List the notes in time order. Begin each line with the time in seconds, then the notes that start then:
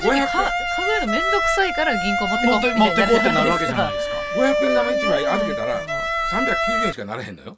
0.00 F5
1.06 E5
1.61 F5
2.66 E5
3.75 D5
5.87 E5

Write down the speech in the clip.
正直500か数えるの面倒くさいから銀行持ってこう持ってこうってなるわけじゃないですすか500円玉1枚預けたらそ390円しかなれへんのよ。